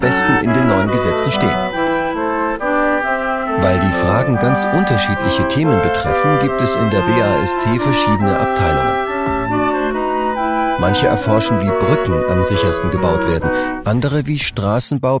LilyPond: <<
  \new Staff \with { instrumentName = "flute" } { \time 4/4 \tempo 4 = 139 fis''4 e''4 dis''4 e''4 | g''4 c''4 d''4 e''4~ | e''4 d''2. | c''4 f''2 e''4 |
a''2 ais''4 g''4~ | g''4 a''2 ais''4 | g''4 fis''4 e''2 | dis''4 cis''2 b'4 | }
  \new Staff \with { instrumentName = "oboe" } { \time 4/4 a'4 gis'8 ais'8 b'2~ | b'4 a'4 g'2 | a'2 g'2~ | g'4 c''4 d''4 c''4~ |
c''2 d''4 e''4~ | e''2 d''8 c''8 b'4~ | b'2. cis''4 | b'2 ais'4 fis'4 | }
  \new Staff \with { instrumentName = "clarinet" } { \time 4/4 cis'8 dis'8 e'4 fis'4 b4 | e'2 d'4 c'4~ | c'2 b2 | e'4 a'4 g'2 |
f'2. g'4~ | g'2 fis'2 | e'4 dis'4 e'4 fis'4~ | fis'4 gis'4 fis'8 e'8 dis'4 | }
  \new Staff \with { instrumentName = "bassoon" } { \time 4/4 fis4 cis'4 b8 a8 g8 fis8 | e4 a4 b4 c'4 | a4 f4 g2 | c4 a4 b4 c'4 |
f4 f'8 e'8 d'4 c'4~ | c'4 cis'4 d'4 dis'4 | e'4 b4 cis'8 b8 ais4 | b4 e4 fis4 b,4 | }
>>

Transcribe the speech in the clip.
besten in den neuen Gesetzen stehen? Weil die Fragen ganz unterschiedliche Themen betreffen, gibt es in der BAST verschiedene Abteilungen. Manche erforschen, wie Brücken am sichersten gebaut werden, andere, wie Straßenbau